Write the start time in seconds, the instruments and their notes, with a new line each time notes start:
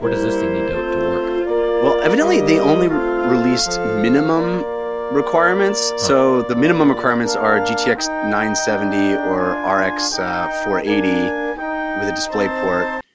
0.00 trombone G3, bassoon A#3, viola E4, clarinet C5
0.71 bassoon A3, trombone C4, viola F4
1.43 trombone A#3, bassoon A#3, clarinet D5
2.18 bassoon G3, viola G4, clarinet D#5
2.87 bassoon A3, trombone C4, viola F4, clarinet F5
3.63 bassoon F3, trombone F4, viola A4
4.34 bassoon A#3, viola A#4, clarinet D5
6.52 bassoon A#2
7.22 bassoon A#3, trombone D4, clarinet F5
7.96 trombone D#4, bassoon D#4, clarinet G5
8.67 bassoon D4
9.36 trombone F4, clarinet G#5
10.10 trombone D#4, bassoon D#4, clarinet G5
10.84 trombone A#3, bassoon D4, clarinet G#5
11.55 bassoon D#4, trombone D#4, clarinet G5
12.28 bassoon C4, viola C5, clarinet A5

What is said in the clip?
What does this thing need to to work? Well, evidently they only re- released minimum requirements. Huh. So the minimum requirements are GTX 970 or RX uh, 480 with a display port.